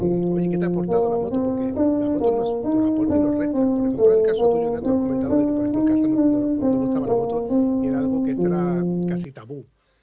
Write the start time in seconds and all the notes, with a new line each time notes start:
0.00 F3
0.88 A#3
1.31 C4
1.76 D4
2.20 A#3
2.63 D#4
3.09 D4
3.53 C4
3.97 A3
4.38 A#3
4.84 C4
5.29 D4
5.73 D#4
6.15 D4
6.61 C4
7.06 A#3
7.49 C4
8.37 F3